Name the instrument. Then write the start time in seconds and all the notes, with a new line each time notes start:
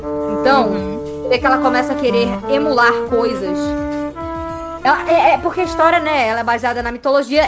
bassoon
0.00 D3
1.40 D4
2.07 G3
2.40 A3
2.79 A#3
3.08 C4
3.43 D4
4.14 E4
4.81 F4
5.55 E4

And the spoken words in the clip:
Então, Uhum. você vê que ela começa a querer emular coisas. Ela- é, é porque a história, né, ela é baseada na mitologia.